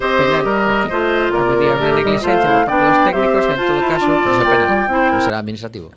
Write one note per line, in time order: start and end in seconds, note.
0.00 0.44 C4
0.00 0.89 G4
0.00 0.43 C5
0.00 1.32 D#5
0.44 0.88 G3
0.44 0.88 A#4
0.89 1.30 A3
0.89 1.77 F4
0.89 1.32 C5
1.30 1.75 A#3
1.30 2.21 A#4
1.30 1.98 D5
1.77 2.01 A3
1.77 2.20 G4
2.02 2.22 G3
2.02 2.24 D#5
2.20 2.67 A3
2.20 2.42 F4
2.20 2.66 C5
2.20 2.68 F5
2.43 2.65 E4
2.67 3.13 B3
2.67 3.11 D4
2.67 3.11 D5
2.67 3.11 G5
3.11 3.56 C4
3.11 3.55 G4
3.11 4.00 C5
3.11 3.56 E5
3.56 3.78 F4
3.56 4.88 F4
3.56 4.43 A5
3.80 4.00 E4
4.00 4.22 D4
4.00 4.88 D5
4.25 4.45 C4
4.43 4.67 A#3
4.43 5.30 G5
4.67 4.87 G3
4.87 5.30 C4
4.87 5.30 E4
4.87 5.11 C5
5.11 5.30 A#4